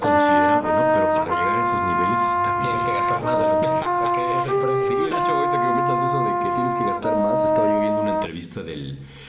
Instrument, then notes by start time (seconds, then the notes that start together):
trombone
0.02 D4
0.63 D#4
1.29 F4
3.22 D#4
3.84 F4
4.47 G4
5.11 F4
7.02 D#4